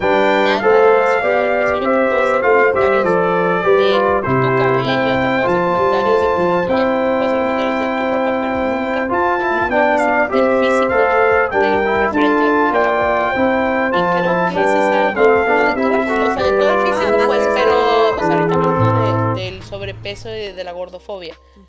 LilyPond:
<<
  \new Staff \with { instrumentName = "trumpet" } { \time 4/4 \tempo 4 = 99 g''4 f''2 e''4 | f''8 e''8 d''2 c''4 | g''4 a''2 g''4~ | g''2. a''4 |
g''8 f''8 e''4 f''4 g''4 | a''4 g''2 a''4 | g''4 f''4 e''4 d''4 | e''8 d''8 c''4 b'8 a'4. | }
  \new Staff \with { instrumentName = "horn" } { \time 4/4 b'4 c''4 d''4 c''4~ | c''2 b'4 g'4 | c''1~ | c''1 |
d''4 c''2 ais'4 | a'4 d''4 c''2 | b'4 a'4 g'8 a'8 b'4~ | b'4. a'8 gis'4 e'4 | }
  \new Staff \with { instrumentName = "trombone" } { \time 4/4 d'4 a'4 g'2 | f'8 g'8 a'4 g'8 f'8 e'4~ | e'4 f'2 e'4~ | e'2. f'8 e'8 |
d'4 g'4 a'4 d'8 e'8 | f'2 e'4 f'8 e'8 | d'4 c'8 d'8 e'8 fis'8 g'8 f'8 | e'2 d'8 c'4. | }
  \new Staff \with { instrumentName = "tuba" } { \time 4/4 g4 a4 b4 c'8 b8 | a8 g8 f4 g4 c4 | c'4 f8 g8 a8 f8 c'4~ | c'2. f'4 |
b4 c'4 a4 g4 | d'4 ais4 c'4 f4 | g4 a8 b8 c'4 g4 | gis4 a4 e4 a,4 | }
>>